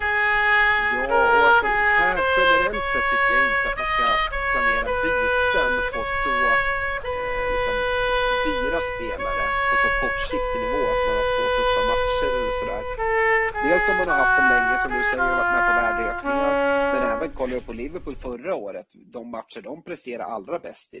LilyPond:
\new Staff \with { instrumentName = "oboe" } { \time 4/4 \tempo 4 = 111 gis'2 ais'4 gis'4 | c''4 cis''2 dis''4 | cis''4 b'2 cis''4~ | cis''4 b'2.~ |
b'4 cis''2 b'4~ | b'1 | a'4 gis'4 fis'4. gis'8 | f'2 cis'2 | }